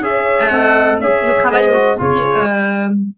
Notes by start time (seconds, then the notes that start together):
0.00 C#4 G#4 C#5 E5
0.48 C4 A4 D#5 F#5
1.00 C#4 G#4 C#5 E5
1.49 G#3 C5 D#5
1.72 F#4
1.97 C#3 F4 G#4 C#5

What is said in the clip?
Euh, je travaille aussi, euh,